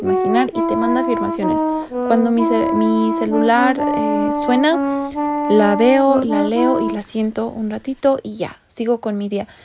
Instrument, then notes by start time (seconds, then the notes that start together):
saxophone
0.00 F#4
0.49 E4
1.38 D#4
1.88 B3
2.34 E4
3.27 D4
3.51 C#4
3.74 D4
4.67 C#4
5.11 D4
6.05 C4
6.26 D4
6.51 E4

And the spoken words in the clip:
imaginar y te manda afirmaciones. Cuando mi, mi celular eh, suena, la veo, la leo y la siento un ratito y ya, sigo con mi día